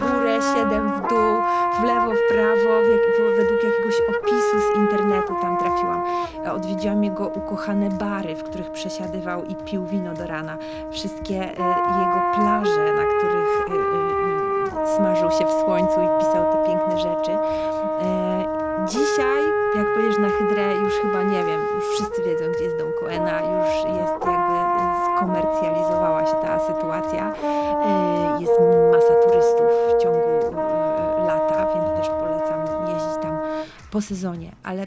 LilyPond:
\new Staff \with { instrumentName = "trombone" } { \time 4/4 \tempo 4 = 57 cis'4 f'4 ais'2 | gis'4 f'4 dis'2~ | dis'2. f'4 | gis'4 g'4 dis'2~ |
dis'2 gis'2~ | gis'4 ais'4 dis'4 f'4 | dis'2 d'4 ais4~ | ais4 dis'2. | }